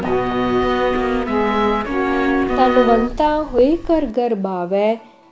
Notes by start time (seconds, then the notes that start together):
0.00 B2 B3 F#4 D#5
0.62 B3
0.95 A#3
1.26 G#3 G#4 E5
1.84 A#3 C#4 F#4 C#5
2.48 B3 D#5